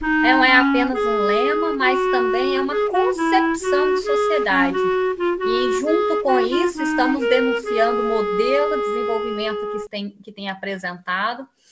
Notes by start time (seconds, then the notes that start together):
0.01 D#4
0.45 C#4
0.92 G#4
1.79 F#4
2.69 G#4
2.91 F#4
3.14 E4
3.60 F#4
4.02 G#4
4.49 C#4
4.70 F#4
5.16 F4
5.37 F#4
5.83 G#4
6.25 F#4
6.48 F4
6.74 D#4
7.18 A#4
7.63 G#4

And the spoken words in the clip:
Não é apenas um lema, mas também é uma concepção de sociedade. E, junto com isso, estamos denunciando o modelo de desenvolvimento que tem, que tem apresentado